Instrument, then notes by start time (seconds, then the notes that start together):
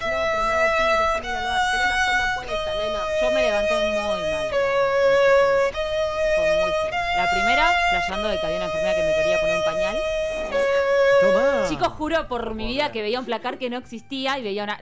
violin
0.00 E5
1.23 F#5
2.48 D#5
4.52 C#5
5.73 D#5
6.91 F5
8.12 D#5
10.51 C#5